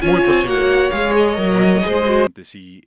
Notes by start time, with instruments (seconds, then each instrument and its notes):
0.00 cello C#4, viola F4, violin C#5 G#5
0.25 cello C4
0.44 cello A#3, viola F#4, violin F#5
0.90 cello G#3, viola G#4, violin F5
1.16 violin D#5
1.35 cello F#3, viola A#4
1.81 cello G#3, viola G#4, violin C5
2.05 viola F#4